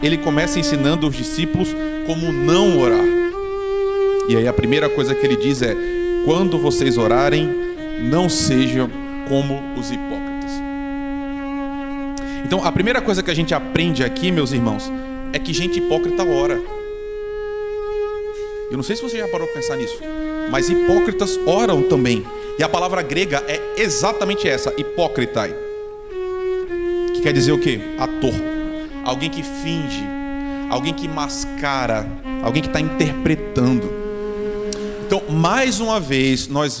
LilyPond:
\new Staff \with { instrumentName = "viola" } { \time 4/4 \tempo 4 = 54 d'4 dis'4 f'4 g'4 | gis'4 f'2 dis'4 | cis'1 | c'2 f'4 gis'4~ |
gis'4 ais'4 dis'8 f'8 fis'4 | gis'2.~ gis'8 fis'8 | f'4 dis'4 cis'2~ | cis'4 c'4 gis2 | }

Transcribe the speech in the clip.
ele começa ensinando os discípulos como não orar. E aí a primeira coisa que ele diz é: quando vocês orarem, não sejam como os hipócritas. Então, a primeira coisa que a gente aprende aqui, meus irmãos, é que gente hipócrita ora. Eu não sei se você já parou para pensar nisso, mas hipócritas oram também. E a palavra grega é exatamente essa, hipócritai. Que quer dizer o quê? Ator. Alguém que finge, alguém que mascara, alguém que está interpretando. Então, mais uma vez, nós